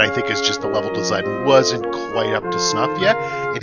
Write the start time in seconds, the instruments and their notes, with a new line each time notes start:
0.00 tuba C#4, trombone C#4, horn G#4, trumpet F5
0.59 tuba G3, horn A#4, trumpet D#5
0.90 tuba F3
1.20 tuba G3, trombone C4, horn F4
1.51 tuba A3
1.79 tuba A#3, trombone C#4, trumpet C#5
2.10 trombone D#4, horn G4
2.41 tuba F3, trombone F4, horn A4, trumpet C5
2.68 tuba D#3
2.99 tuba C#3, horn A#4, trumpet F5
3.30 horn G#4